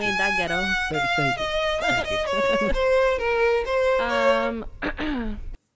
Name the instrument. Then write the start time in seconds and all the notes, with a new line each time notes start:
violin
0.00 G#5
0.47 F#5
0.93 F5
1.37 D#5
1.81 F5
2.04 D#5
2.26 C#5
2.73 C5
3.18 A#4
3.65 C5
4.08 C#5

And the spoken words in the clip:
ain't that ghetto. Th- thank you. Thank you. um,